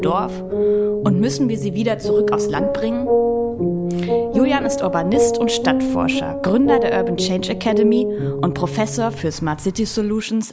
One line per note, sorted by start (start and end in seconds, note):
0.00 0.51 F#3
0.51 1.02 G#3
1.02 2.03 C#3
2.03 2.54 G#3
2.57 3.06 C#4
3.06 3.57 A#3
3.59 4.07 F3
4.07 4.33 A#3
4.33 4.58 C4
4.61 5.12 C#4
5.12 5.63 A#3
5.63 6.13 C4
6.13 6.64 C#4
6.66 7.16 A#3
7.16 7.67 F#3
7.67 8.18 G#3
8.18 9.21 C#3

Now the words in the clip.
Dorf? Und müssen wir sie wieder zurück aufs Land bringen? Julian ist Urbanist und Stadtforscher, Gründer der Urban Change Academy und Professor für Smart City Solutions